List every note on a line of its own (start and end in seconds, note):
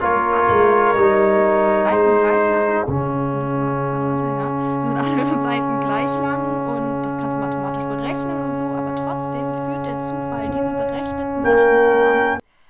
0.00 0.48 A#3
0.00 0.95 F4
0.00 1.92 A#4
0.00 1.91 C#5
0.49 0.94 G#3
0.94 1.89 G3
0.94 2.86 D#4
1.89 2.85 G#3
1.89 11.43 G#4
1.89 2.86 C5
2.86 10.48 C#3
2.86 12.40 C#4
2.86 11.43 F5
10.48 11.43 C#4
11.43 12.39 A#3
11.43 12.39 A#4
11.43 12.39 G5